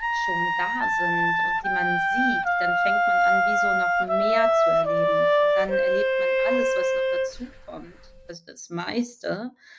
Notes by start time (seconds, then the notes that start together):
0.00 A#5
0.80 A5
1.63 G5
2.44 F5
4.07 E5
4.85 D5
5.68 C5